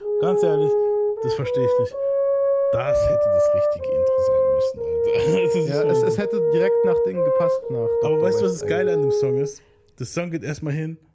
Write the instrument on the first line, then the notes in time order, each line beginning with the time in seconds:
horn
0.00 G#4
1.16 A4
1.42 B4
1.91 C#5
2.83 D5
3.79 C5
4.77 A#4
5.71 A4
6.19 A#4
7.14 C5
7.62 A#4
8.58 G#4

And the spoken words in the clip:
ganz ehrlich, das verstehe ich nicht. Das hätte das richtige Intro sein müssen, Alter. Ja, es, es hätte direkt nach Ding gepasst nach. Aber Dr. weißt du, was das Geile an dem Song ist? Das Song geht erstmal hin